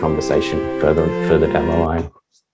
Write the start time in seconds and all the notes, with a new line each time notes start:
0.00 C3 E4 G4 C5
0.95 F3 F4 A4
1.40 G3 A#4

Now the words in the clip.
conversation further, further down the line.